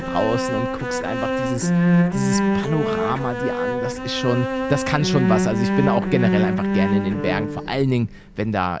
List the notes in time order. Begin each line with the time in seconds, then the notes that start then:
0.00 C4
0.80 B3
1.04 C4
1.61 F3
2.11 G3
2.63 A3
3.17 B3
3.96 C4
4.99 F#3
5.49 G3
6.05 F#3
6.58 G3
7.12 D3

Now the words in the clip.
draußen und guckst einfach dieses, dieses Panorama dir an. Das ist schon, das kann schon was. Also ich bin auch generell einfach gerne in den Bergen, vor allen Dingen, wenn da